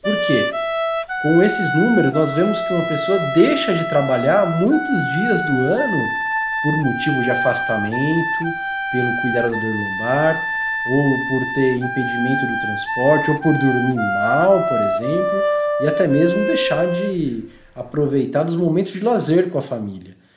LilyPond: \new Staff \with { instrumentName = "clarinet" } { \time 4/4 \tempo 4 = 112 d''4 e''4 fis''2 | e''1~ | e''8. fis''2 a''4~ a''16~ | a''8. g''2 a''4 g''16~ |
g''4.~ g''16 a''2~ a''16~ | a''2 g''2 | a''4 g''4 f''4 e''4 | d''2 c''2 | }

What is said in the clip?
Por quê? Com esses números, nós vemos que uma pessoa deixa de trabalhar muitos dias do ano por motivo de afastamento, pelo cuidado da dor lombar, ou por ter impedimento do transporte, ou por dormir mal, por exemplo, e até mesmo deixar de aproveitar os momentos de lazer com a família.